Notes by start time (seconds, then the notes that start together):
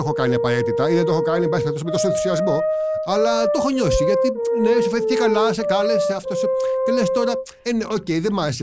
0.00 A#4
1.85 D#5
3.09 D5
3.72 C5
4.34 A#4
4.94 A4
5.59 D5
6.23 C5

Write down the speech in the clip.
έχω κάνει απαραίτητα ή δεν το έχω κάνει με τόσο ενθουσιασμό. Αλλά το έχω νιώσει. Γιατί ναι, σου φέρθηκε καλά, σε κάλεσε αυτό. Σε... Και λες τώρα, ε, ναι, οκ, δεν μ' άρεσε